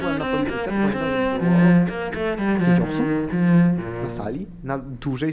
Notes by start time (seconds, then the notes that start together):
0.00 C#4
0.20 C4
0.48 A#3
0.68 G3
0.93 C4
1.40 F3
1.88 A#3
2.14 A3
2.38 G3
2.59 F3
2.81 D#3
3.32 F3
3.77 A#2